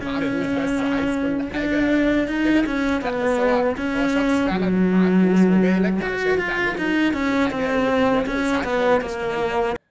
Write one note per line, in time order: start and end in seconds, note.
0.00 1.50 C#4
1.53 2.27 D4
2.27 2.65 D#4
2.66 3.01 C#4
3.01 3.76 B3
3.76 4.50 C#4
4.50 6.00 F#3
6.01 6.38 F#4
6.38 6.75 F4
6.77 7.13 D#4
7.13 7.50 C#4
7.50 8.25 C4
8.26 8.63 C#4
8.63 9.01 B3
9.01 9.76 A#3